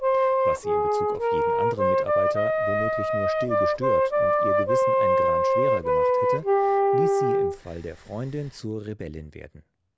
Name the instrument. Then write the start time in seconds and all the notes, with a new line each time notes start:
saxophone
0.00 C5
0.62 G#4
1.17 A#4
1.76 C5
2.04 D5
2.33 D#5
3.47 D5
3.80 C5
4.09 D5
4.65 C5
5.83 B4
6.41 G4